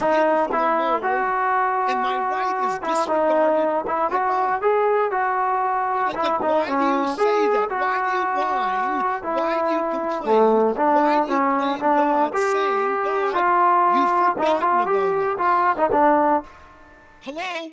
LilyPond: \new Staff \with { instrumentName = "trombone" } { \time 4/4 \tempo 4 = 117 dis'4 e'4 fis'2~ | fis'4. e'8 dis'4. e'8 | fis'4 gis'4 fis'2 | e'8 dis'8 cis'4 gis'4 fis'4~ |
fis'2 e'2 | a4 d'4 cis'4 d'4 | g'2 f'2 | dis'8 f'8 g'4 f'8. dis'16 d'4 | }